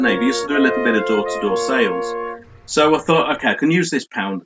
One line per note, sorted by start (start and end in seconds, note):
0.00 0.25 C4
0.00 0.48 F4
0.00 0.49 A#4
0.00 0.49 C#5
0.25 0.49 A#3
0.49 1.45 A3
0.49 2.41 F4
0.49 1.45 C5
0.49 0.98 D#5
0.98 1.22 F5
1.24 1.44 D#5
1.44 2.42 A#3
1.44 2.41 A#4
1.44 2.40 C#5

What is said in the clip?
navy. I used to do a little bit of door to door sales. So I thought, okay, I can use this pound.